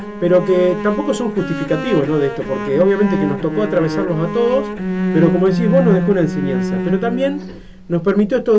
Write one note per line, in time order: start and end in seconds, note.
0.00 1.36 G#3
1.37 1.69 C#4
1.69 2.03 C4
2.06 2.40 A#3
2.43 2.71 G#3
2.71 3.39 G3
3.40 4.08 D#3
4.08 4.76 G#3
4.78 5.46 F#3
5.48 6.11 F3
6.11 7.48 F#3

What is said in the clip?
pero que tampoco son justificativos ¿no? de esto, porque obviamente que nos tocó atravesarlos a todos, pero como decís vos, nos dejó una enseñanza. Pero también nos permitió estos